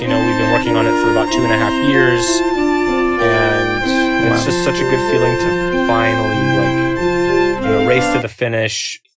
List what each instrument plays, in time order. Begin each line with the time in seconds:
0.00 tuba C4, viola D#4, oboe C5
0.08 violin A5
0.63 tuba D4, viola F4, oboe A#4, violin A#5
1.26 viola C4, tuba E4, oboe C5
1.92 tuba F4, viola F4, violin A5
2.23 tuba E4
2.54 tuba D4, oboe D5
2.87 tuba C4
3.17 tuba A#3, violin G5
3.80 tuba C4, viola E4, oboe C5
4.43 tuba F3, viola F4, violin A5
4.77 tuba G3
5.06 tuba A3
5.40 tuba F3
5.71 tuba C4, violin G5
6.33 tuba C3, viola E4
6.95 tuba F3, viola F4, violin A5
7.28 tuba G3
7.57 viola C4
7.63 tuba A3, violin F5
7.91 tuba B3, viola D4